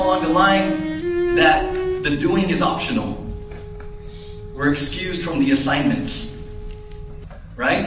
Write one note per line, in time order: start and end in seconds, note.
0.00 1.01 D#4
1.01 1.53 F4
1.56 2.07 F#4
2.07 7.24 G#4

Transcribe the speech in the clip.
along the line that the doing is optional. We're excused from the assignments. Right?